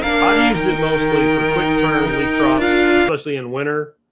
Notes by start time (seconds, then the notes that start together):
0.00 A#3 D4 A#4 F5
0.53 D#3 D#4 G5
2.09 D#4
2.57 D4 F4 F5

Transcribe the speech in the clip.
I've used it mostly for quick turn leaf crops, especially in winter